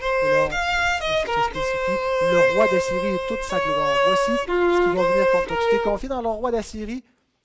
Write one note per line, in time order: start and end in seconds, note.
0.00 0.50 C5
0.51 1.00 F5
1.00 1.25 D#5
1.26 1.51 A#4
1.54 3.49 C5
3.49 4.47 C#5
4.47 4.97 F4
4.97 5.46 C5
5.48 5.98 A#4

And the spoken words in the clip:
Et là, ça, spécifie le roi d'Assyrie et toute sa gloire. Voici ce qui va venir contre toi. Tu t'es confié dans le roi d'Assyrie,